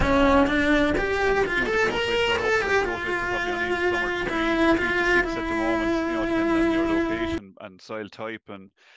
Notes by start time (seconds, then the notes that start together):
0.00 C#4
0.46 D4
0.97 G4
1.45 F4
1.65 A4
1.90 A#4
2.38 A4
2.61 G4
2.84 F4
4.29 E4
4.77 F4
5.24 E4